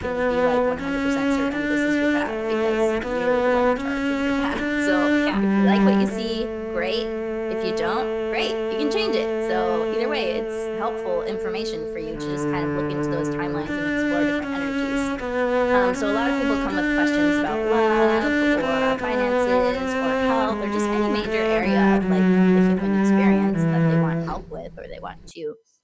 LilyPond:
\new Staff \with { instrumentName = "cello" } { \time 4/4 \tempo 4 = 79 b4 cis'4 d'4 a4 | b4 cis'4 d'4 g4 | a1~ | a1 |
d2 d'4 cis'4 | b4 cis'4 d'4 a4 | d'8 c'8 b4 c'4 gis4 | a8 g8 fis4 g4 e4 | }